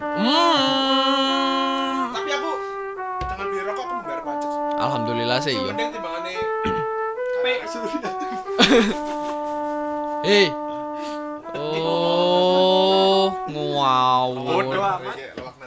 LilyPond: \new Staff \with { instrumentName = "trombone" } { \time 4/4 \tempo 4 = 142 d'2 c'4 f'4~ | f'4 g'2 fis'4 | g'4 f'8 e'8 d'2~ | d'4 c'8 d'8 e'4 a'4~ |
a'4 b'4 e'4 fis'4 | g'4 d'2.~ | d'2. e'4 | d'4. cis'8 d'8 e'8 fis'4 | }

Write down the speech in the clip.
Hmm. Tapi aku dengan beli rokok aku membayar pajak sih. Alhamdulillah sih iya. penting timbangannya P Surya. Hei. Oh, wow. Bodoh amat.